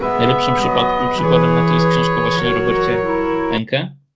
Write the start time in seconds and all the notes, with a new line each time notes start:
0.00 G#3 B3 B4 E5
0.60 F#3 D#5
1.18 E3 G#4 C#5
2.37 F#3 F#4 A#4
3.02 E4